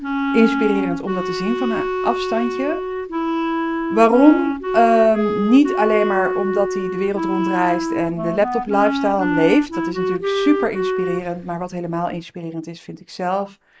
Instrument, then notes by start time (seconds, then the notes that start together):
clarinet
0.00 C#4
1.04 F#4
3.09 E4
4.08 C#4
4.59 F#4
5.10 G#4
5.61 F#4
7.12 E4
8.14 A3
8.39 B3
8.66 C#4
9.15 D4
9.69 E4
9.92 F#4
10.19 G4
10.70 F#4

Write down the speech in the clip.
inspirerend om dat te zien van een afstandje. Waarom? Ehm, niet alleen maar omdat hij de wereld rondreist en de laptop lifestyle leeft. Dat is natuurlijk super inspirerend. Maar wat helemaal inspirerend is, vind ik zelf.